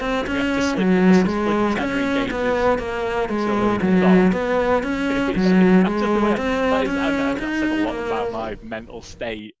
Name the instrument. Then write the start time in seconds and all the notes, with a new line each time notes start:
cello
0.00 C4
0.26 C#4
0.77 F#3
1.26 G#3
1.78 C#4
2.30 B3
2.78 A#3
3.28 G#3
3.82 F#3
4.32 B3
4.83 C#4
5.35 F#3
5.86 G#3
6.37 C4
6.85 C#4
7.38 D#4
7.88 A#3